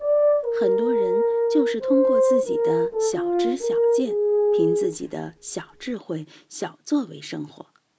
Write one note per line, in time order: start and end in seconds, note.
0.00 0.43 D5
0.43 1.79 A#4
1.80 2.46 C5
2.46 2.91 A#4
2.92 3.13 A4
3.13 3.58 F4
3.60 4.04 A#4
4.04 4.94 G#4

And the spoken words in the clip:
很多人就是通过自己的小知小见，凭自己的小智慧、小作为生活。